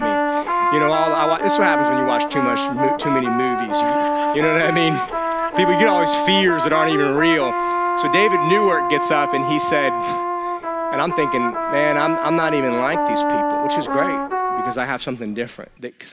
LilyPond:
\new Staff \with { instrumentName = "trombone" } { \time 4/4 \tempo 4 = 130 d'4 f'4 e'4 d'4~ | d'4 cis'4 d'8 e'8 fis'4 | d'4. e'8 fis'4 e'4 | d'2 e'8 f'8 g'8 e'8 |
f'1~ | f'2. e'4 | f'4 e'2. | d'2 cis'4 fis'4 | }